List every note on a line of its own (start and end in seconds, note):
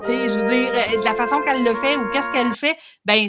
0.00 0.86 G3
0.00 0.86 A#3
0.00 0.88 A#4
0.00 0.85 D#5
0.86 1.71 A3
0.86 2.55 F4
0.86 1.72 C5
0.86 1.73 C5
1.71 2.55 A#3
1.71 2.55 A#4
1.71 2.55 C#5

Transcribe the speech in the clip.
Je veux dire, euh, de la façon qu'elle le fait ou qu'est-ce qu'elle fait, ben